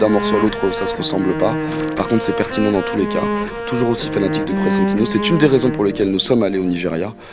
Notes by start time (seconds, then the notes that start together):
0.00 G#3
0.48 A#3
0.98 D#3
1.99 A#3
2.50 C4
2.74 A#3
2.98 G#3
3.48 A#3
4.02 D#3
4.47 G3
4.99 G#3
5.47 D#3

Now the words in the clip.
D'un morceau à l'autre, ça se ressemble pas. Par contre, c'est pertinent dans tous les cas. Toujours aussi fanatique de Cruel Santino. C'est une des raisons pour lesquelles nous sommes allés au Nigeria.